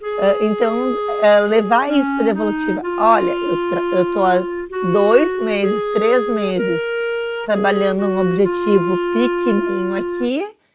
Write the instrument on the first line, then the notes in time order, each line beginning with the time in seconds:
clarinet
0.00 G#4
1.86 C#4
2.33 D#4
2.80 F4
4.69 F#4
5.59 G#4
6.55 A#4
7.51 G#4
7.95 F#4
8.42 F4